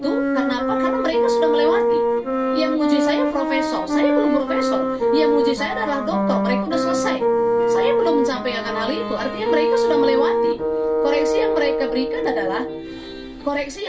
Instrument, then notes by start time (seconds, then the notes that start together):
bassoon
0.00 C#4
0.56 C4
1.11 A#3
2.23 C4
2.78 D4
3.35 D#4
3.87 D4
4.45 C4
4.98 A#3
5.56 G#3
6.10 G3
6.69 C4
7.19 A#3
8.33 G#3
9.43 A#3
10.58 D#3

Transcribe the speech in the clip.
itu karena apa? Karena mereka sudah melewati yang menguji saya profesor, saya belum profesor. Yang menguji saya adalah dokter, mereka sudah selesai. Saya belum mencapai hal itu, artinya mereka sudah melewati. Koreksi yang mereka berikan adalah koreksi